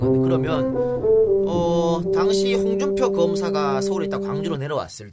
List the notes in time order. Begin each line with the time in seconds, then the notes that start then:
0.00 C3
0.49 C4
0.74 B3
1.01 A3
1.26 G3
1.53 F3
2.03 G3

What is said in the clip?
건데 그러면 어 당시 홍준표 검사가 서울에 있다 광주로 내려왔을